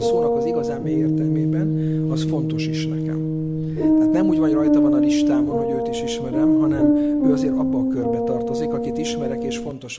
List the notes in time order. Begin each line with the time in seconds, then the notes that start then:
0.00 A#3
0.80 D#3
3.80 D#4
4.62 D4
5.50 A#3
6.31 D#4
6.78 D4
7.19 C4
8.02 A#3